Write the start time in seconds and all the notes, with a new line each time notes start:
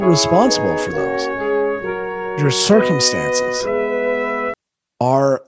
0.00 C#4 E4 G#4 C#5
0.43 B3 D#4
0.91 A#3 C#4 F#4
1.35 G#3 G#4
1.80 F#3 F#4 A#4
2.70 B3 B4 D#5
3.62 G#3 B3 E5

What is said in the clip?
responsible for those your circumstances are